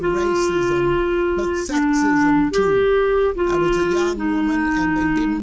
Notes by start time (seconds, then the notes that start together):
0.00 F4
1.69 D4
2.51 G4
3.35 F4
4.16 D#4